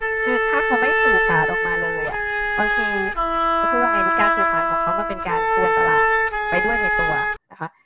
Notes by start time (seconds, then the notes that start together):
0.00 A4
2.11 G#4
3.15 E4
5.28 A4
6.31 G#4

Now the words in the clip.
คือถ้าเขาไม่สื่อสารออกมาเลยอะบางทีจะพูดว่าไงดีการสื่อสารของเขามันเป็นการเตือนตลาดไปด้วยในตัวนะคะ